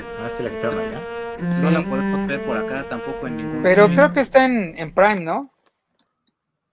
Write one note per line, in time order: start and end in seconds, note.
0.00 0.46 A#3
0.47 0.92 A3
0.92 1.38 A#3
1.40 1.83 F3
1.83 2.29 G3
2.30 2.76 A3
2.80 3.26 A#3
3.26 3.70 D#3
3.70 4.16 F3